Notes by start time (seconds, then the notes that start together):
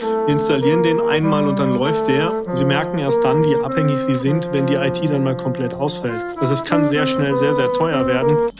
0.00 A3
0.60 A#3
1.21 G3
1.82 A3
2.45 F3
3.06 A#3
3.66 C4
4.25 F3
6.07 F4
6.35 E4
6.69 D4
6.94 C4
7.28 B3
7.90 C4
8.20 A#3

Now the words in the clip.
wir installieren den einmal und dann läuft der. Sie merken erst dann, wie abhängig Sie sind, wenn die IT dann mal komplett ausfällt. Also es kann sehr schnell sehr, sehr teuer werden.